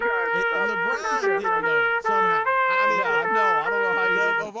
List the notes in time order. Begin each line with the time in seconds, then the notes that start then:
0.00 A#4
1.03 A4
1.21 G4
1.43 A4
1.62 A#4
2.04 A4
2.45 C5
3.04 A#4
3.23 A4
3.64 A#4